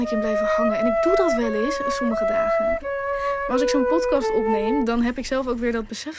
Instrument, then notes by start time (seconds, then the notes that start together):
flute
0.00 D#5
0.69 E5
1.40 C#5
2.09 E5
2.82 C#5
3.49 B4
4.20 A4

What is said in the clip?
ik in blijven hangen. En ik doe dat wel eens, sommige dagen. Maar als ik zo'n podcast opneem, dan heb ik zelf ook weer dat besef